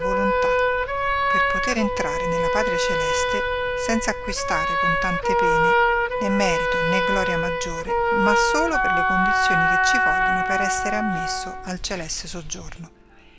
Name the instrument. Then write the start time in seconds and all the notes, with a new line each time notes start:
oboe
0.00 B4
0.87 C#5
1.77 B4
4.35 C#5
5.23 A#4
6.09 B4
7.87 A#4
8.71 F#4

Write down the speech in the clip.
volontà, per poter entrare nella patria celeste senza acquistare con tante pene né merito né gloria maggiore, ma solo per le condizioni che ci vogliono per essere ammesso al celeste soggiorno.